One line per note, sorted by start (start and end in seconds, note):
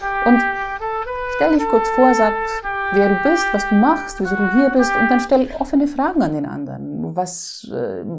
0.00 0.80 G4
0.80 1.05 A4
1.05 1.58 B4
1.58 2.62 A4
2.62 4.21 G4
4.23 4.76 F#4
4.78 5.31 G4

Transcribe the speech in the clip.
Und stell dich kurz vor, sag, wer du bist, was du machst, wieso du hier bist und dann stell offene Fragen an den anderen, was äh,